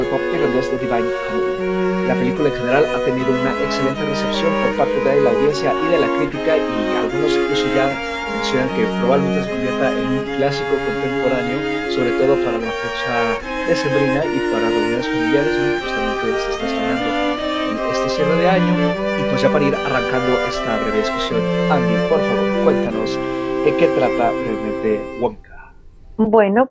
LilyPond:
<<
  \new Staff \with { instrumentName = "violin" } { \time 4/4 \tempo 4 = 76 cis''2. dis''4 | e''4 dis''8 cis''8 b'4 cis''4 | dis''4 f''2 dis''4~ | dis''4 f''2. |
g''4 gis''4 ais''4 g''4~ | g''4 f''4 dis''4 d''4~ | d''4 g''8 f''8 e''4 d''4~ | d''4 c''2. | }
  \new Staff \with { instrumentName = "violin" } { \time 4/4 gis'4 fis'4 ais'4 b'4~ | b'4 ais'4. gis'8 fis'8 f'8 | dis'4 gis'4 ais'2 | gis'1 |
cis''4 c''4 ais'2 | dis''4. d''4 c''4 b'16 a'16 | b'4 d''4. c''4. | b'4 g'2. | }
  \new Staff \with { instrumentName = "viola" } { \time 4/4 f'4 fis'2. | b8 cis'8 dis'2 cis'4 | gis'8 fis'8 f'8 dis'8 cis'2 | c'4 cis'4. dis'8 f'4 |
ais'4 dis'4 f'4 dis'8 f'8 | g'4 c'8 d'8 dis'8 g'8 gis'8 d'8 | g'2~ g'8 a'16 ais'16 a'4 | g'8 f'8 e'2. | }
  \new Staff \with { instrumentName = "cello" } { \time 4/4 b4 ais4 fis4 b4 | gis4 g4 gis4 ais4 | c'4 cis'8 c'8 ais8 gis8 fis4 | gis4 cis2 cis'8 c'8 |
ais4 c'4 d'4 dis'8 d'8 | c'8 ais8 a8 b8 c'4 f4 | g4 b4 c'4 f4 | g4 c2. | }
>>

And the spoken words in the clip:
de pop irlandés The Divine Comedy. La película en general ha tenido una excelente recepción por parte de la audiencia y de la crítica y algunos incluso ya mencionan que probablemente se convierta en un clásico contemporáneo, sobre todo para la fecha decembrina y para reuniones familiares. Justamente se está estrenando en este cierre de año y pues ya para ir arrancando esta breve discusión, Andy, por favor, cuéntanos de qué trata brevemente Wonka. Bueno,